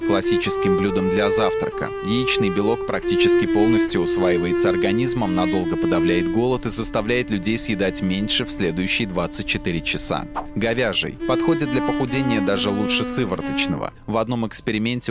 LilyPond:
\new Staff \with { instrumentName = "viola" } { \time 4/4 \tempo 4 = 139 e'8 f'8 g'4 a'2 | g'2. f'4 | e'4 f'2. | dis'4 e'2 d'4~ |
d'1~ | d'1~ | d'2 e'4 d'4 | cis'4 b2 cis'4 | }